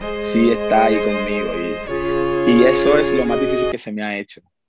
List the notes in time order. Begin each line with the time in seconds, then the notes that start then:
0.00 G#3 G#4 C5 D#5
1.86 C#3 F4 G#4 C#5
3.24 F#4 D#5